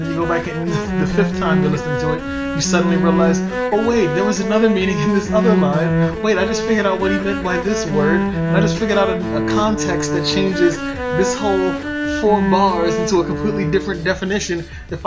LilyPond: \new Staff \with { instrumentName = "cello" } { \time 4/4 \tempo 4 = 137 cis'8 b8 ais8 gis8 fis8 f8 fis4 | b4 cis'4 fis2 | b8 cis'8 b4 a4 gis4 | fis4 e4 a2 |
d'8 cis'8 b8 a8 g4 e4 | a4 a,4 d2 | d'8 cis'8 b4 cis'4 d'4 | g4 a4 d2 | }